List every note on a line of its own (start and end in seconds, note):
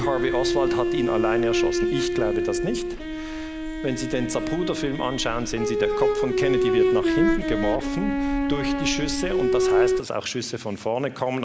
0.00 2.96 F4
2.99 5.56 D#4
5.56 6.29 G#4
6.29 7.03 F#4
7.03 7.39 E4
7.39 7.76 D#4
7.80 9.28 C#4
9.28 10.00 F#4